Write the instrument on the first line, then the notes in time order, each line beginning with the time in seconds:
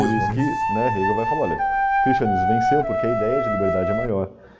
flute
0.00 G#5
0.36 A5
1.58 G5
2.22 F#5
2.82 E5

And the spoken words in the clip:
Por isso né? que né, Hegel vai falar, olha, o cristianismo venceu porque a ideia de liberdade é maior.